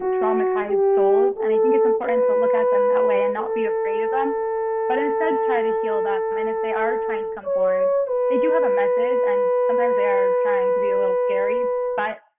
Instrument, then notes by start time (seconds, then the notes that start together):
horn
0.00 F#4
0.67 G4
1.35 A4
2.02 B4
3.36 A4
7.43 C#5
8.07 B4